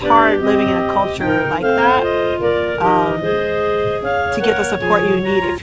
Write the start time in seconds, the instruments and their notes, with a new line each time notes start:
0.00 tuba B3, clarinet D4 G4 D5
0.40 tuba C4, clarinet C4 D#5
1.18 tuba D#4, clarinet D#4 A#4 G5
1.59 tuba A3, clarinet C4 C5 F5
1.96 clarinet F4 D#5
2.39 tuba A#3, clarinet A#4 D5
2.79 tuba D#3, clarinet G4 D#5
3.21 tuba G#3, clarinet G#4 C5
4.01 tuba C#4, clarinet C#5 F5
4.39 tuba A#3, clarinet A#4 F#5
4.79 tuba F3, clarinet G#4 G#5
5.19 tuba F#3, clarinet F#4 A#5
5.39 clarinet F4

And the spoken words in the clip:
hard living in a culture like that um, to get the support you need if